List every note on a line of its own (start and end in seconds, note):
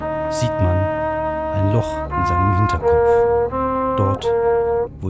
0.00 2.09 D#4
2.10 2.79 F4
2.81 3.49 A#3
3.49 4.19 C4
4.19 4.87 A#3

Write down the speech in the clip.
sieht man ein Loch in seinem Hinterkopf, dort, wo